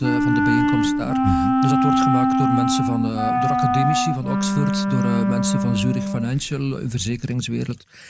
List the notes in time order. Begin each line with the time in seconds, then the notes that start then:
0.00 D4
1.04 C4
3.12 B3
4.19 G3